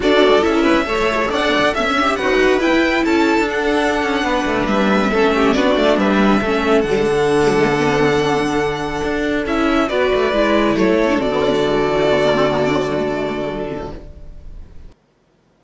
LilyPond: <<
  \new Staff \with { instrumentName = "violin" } { \time 4/4 \tempo 4 = 138 d''4 e''2 fis''4 | e''4 fis''4 g''4 a''4 | fis''2~ fis''8. e''4~ e''16~ | e''8. d''4 e''2 fis''16~ |
fis''1~ | fis''4.~ fis''16 e''4 d''4~ d''16~ | d''8. cis''4 d''2~ d''16~ | d''1 | }
  \new Staff \with { instrumentName = "violin" } { \time 4/4 a'4. b'8 cis''4 d''4 | e''4 b'2 a'4~ | a'4.~ a'16 b'2 a'16~ | a'16 g'8 fis'4 b'4 a'4~ a'16~ |
a'1~ | a'2~ a'8. b'4~ b'16~ | b'8. a'2.~ a'16~ | a'1 | }
  \new Staff \with { instrumentName = "viola" } { \time 4/4 fis'4 e'4 a'2~ | a'8 g'8 fis'4 e'2 | d'2.~ d'8. cis'16~ | cis'8. d'2 cis'4 d'16~ |
d'1~ | d'4.~ d'16 e'4 fis'4 e'16~ | e'4.~ e'16 fis'2~ fis'16~ | fis'1 | }
  \new Staff \with { instrumentName = "cello" } { \time 4/4 d'4 cis'4 a4 d'4 | cis'4 dis'4 e'4 cis'8. d'16~ | d'4~ d'16 cis'8 b8 a8 g4 a16~ | a8. b8 a8 g4 a4 d16~ |
d1~ | d8. d'4 cis'4 b8 a8 gis16~ | gis8. a4 d2~ d16~ | d1 | }
>>